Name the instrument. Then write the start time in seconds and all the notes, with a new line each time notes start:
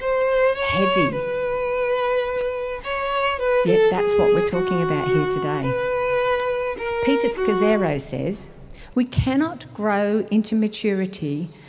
violin
0.00 C5
0.55 C#5
1.11 B4
2.83 C#5
3.39 B4
3.66 A4
3.95 G#4
4.52 F#4
5.62 B4
6.78 A#4
7.36 F#4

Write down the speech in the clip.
heavy. Yet that's what we're talking about here today. Peter Scazzero says we cannot grow into maturity